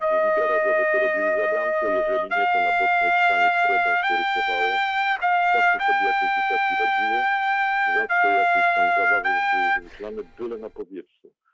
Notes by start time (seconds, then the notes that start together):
0.00 D#5
2.30 F5
4.03 G5
5.21 F5
5.79 G5
8.08 F5
9.23 G5